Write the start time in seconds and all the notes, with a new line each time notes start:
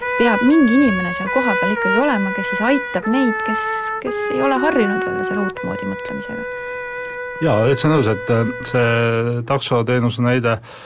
0.00 B4
0.50 C#5
1.26 B4
1.76 A#4
2.01 B4
3.03 A4
4.05 G#4
4.55 F#4
5.55 B4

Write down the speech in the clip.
peab mingi inimene seal kohapeal ikkagi olema, kes siis aitab neid, kes, kes ei ole harjunud veel selle uutmoodi mõtlemisega jaa, täitsa nõus, et äh, see taksoteenuse näide